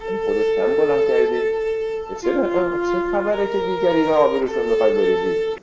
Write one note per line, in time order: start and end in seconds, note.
0.00 2.21 A4
2.21 3.31 F4
3.31 4.42 A#4
4.46 5.58 A4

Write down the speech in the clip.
خودت کم گناه کردی؟ چرا چه خبره که دیگری را آبروش رو می‌خوای بریزی؟